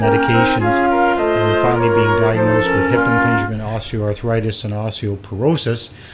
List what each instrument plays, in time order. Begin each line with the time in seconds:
0.00 bassoon A#3, clarinet C#4, oboe A#4, flute G5
0.31 bassoon C4, clarinet D#4
0.58 bassoon C#4, clarinet F4, oboe G#4, flute F5
0.91 oboe A#4
1.16 bassoon A3, oboe C5, flute D#5
1.74 bassoon A#3, oboe A#4, flute C#5
2.32 bassoon F3, clarinet D#4, oboe A4, flute C5
2.62 clarinet C#4, flute A#4
2.90 bassoon A#2, oboe F4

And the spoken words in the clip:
medications, and then finally being diagnosed with hip impingement, osteoarthritis, and osteoporosis.